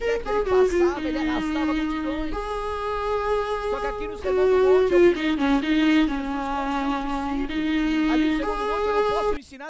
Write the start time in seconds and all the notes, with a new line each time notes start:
0.00 A#4
0.25 G#4
0.46 F#4
0.70 F4
0.96 D#4
2.32 G#4
4.23 F#4
4.90 F4
5.15 D#4
5.37 C#4
5.62 D#4
6.07 C#4
7.49 D#4
8.42 G#4